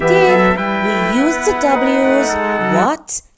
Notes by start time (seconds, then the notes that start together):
0.00 E3 B3 G4 E5
0.26 F#3 A4
0.56 G3 E4 B4 G5
0.87 A3
1.15 B3 F#5
1.74 D#4
2.04 A3
2.28 G#3 A4
2.60 F#3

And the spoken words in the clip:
did. We used the W's what